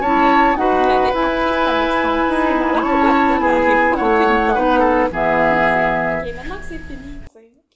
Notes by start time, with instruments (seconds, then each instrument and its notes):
0.00 bassoon C#4, clarinet E4, oboe C#5, flute A5
0.55 bassoon D#4, clarinet F#4, oboe B4, flute F#5
1.13 clarinet E4, bassoon E4, flute G#5
2.28 bassoon D#4
2.83 bassoon C#4, oboe C#5, flute A5
3.38 bassoon B3, oboe G#4, flute G#5
3.95 bassoon A3, oboe C#5, flute F#5
4.53 bassoon B3, clarinet D#4, oboe B4
4.79 oboe A4
5.10 bassoon E3, clarinet B3, oboe G#4, flute E5